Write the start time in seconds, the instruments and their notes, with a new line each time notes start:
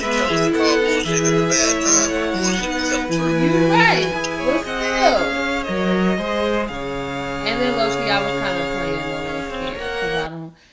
0.00 cello G#3, viola B3, violin B4 E5
0.27 cello E3, viola E4, violin G#4
0.51 cello B3, violin A4 F#5
0.81 viola D#4
1.04 cello E3, viola E4, violin G#4 E5
1.56 cello A3, violin C#5
1.85 cello G#3
2.08 cello A3, violin F#5
2.33 cello F#3
2.59 cello B3, viola D#4, violin B4
3.08 cello E3, viola E4, violin G#5
3.84 viola F#4
4.12 cello E4, viola G#4
4.37 violin C#5
4.64 cello C4, violin D#5 F#5
5.15 cello C#4, violin C#5 F5
5.63 cello F#3, viola A#4, violin D#5
6.17 cello G#3, viola G#4, violin C5
6.67 cello C#3, violin C#5 F5
9.27 cello C#4
9.49 cello C4
9.75 cello A#3, viola A#4, violin F#5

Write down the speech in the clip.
You chose to call bullshit at the bad time when the bullshit was telling the truth. You right, but still. And then low key, I was kind of playing a little scared because I don't,